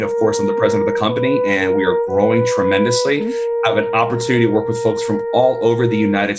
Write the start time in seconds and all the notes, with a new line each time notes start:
0.00 A#4
1.06 B4
1.58 A#4
2.07 B4
3.16 A#4